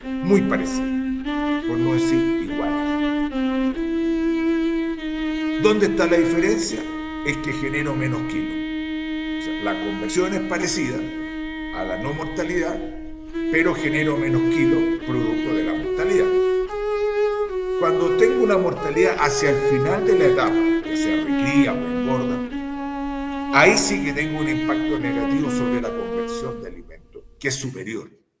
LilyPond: \new Staff \with { instrumentName = "viola" } { \time 4/4 \tempo 4 = 72 c'4. d'8 e'4 d'4 | c'8 e'4. dis'4 e'4 | dis'1~ | dis'1 |
e'8 dis'8 e'4 dis'4 fis'4 | gis'4 fis'4. gis'16 a'16 gis'4 | fis'8 e'8 dis'8 cis'8 b4 cis'4~ | cis'4 dis'4 cis'8 b8 ais4 | }